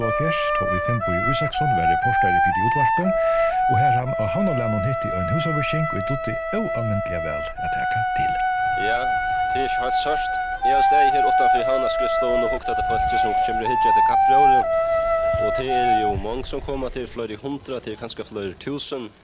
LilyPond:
\new Staff \with { instrumentName = "flute" } { \time 4/4 \tempo 4 = 119 d''2 e''4 fis''4 | g''4 a''4 e''4 fis''4 | e''1~ | e''2. fis''4~ |
fis''1~ | fis''4 g''4 fis''4 e''4~ | e''4 fis''2 a''4 | g''4 e''2 fis''4 | }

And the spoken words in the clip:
ta i Fimbo i Usaksson, var reporter i fyrir utvarpe, og her han av Havnålænen hitt i en husavvisking, og i dutti og anvendelige vel at heka til. Ja, det er ikke helt sørst, Jag står här utanför Havnaskrivstaden och huktar till folk som kommer hit till kapprören. Och det är ju många som kommer till flera hundra, till kanske flera tusen.